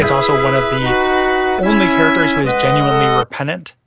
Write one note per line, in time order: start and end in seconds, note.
0.00 0.77 E4
0.00 0.81 G#4
0.00 1.61 B4
0.00 0.81 E5
0.80 1.61 D#4
0.80 1.61 F#4
0.80 1.62 F#5
1.61 2.43 C#4
1.61 2.42 E4
1.61 2.43 E5
1.61 2.43 G#5
2.42 3.23 G#3
2.42 2.83 B4
2.42 3.23 D#5
2.42 3.23 F#5
2.87 3.23 A4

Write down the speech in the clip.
It's also one of the only characters who is genuinely repentant